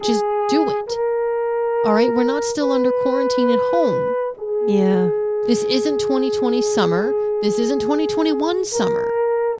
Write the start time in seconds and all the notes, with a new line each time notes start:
0.00 G#4
0.86 A#4
2.60 B4
4.37 G#4
8.71 A#4